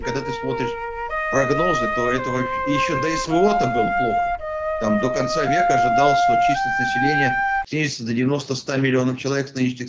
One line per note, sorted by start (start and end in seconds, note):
0.01 1.09 A#4
1.09 2.17 D#5
2.17 3.26 C5
3.29 4.38 F5
4.38 5.44 D#5
5.44 6.54 F5
6.54 7.63 G5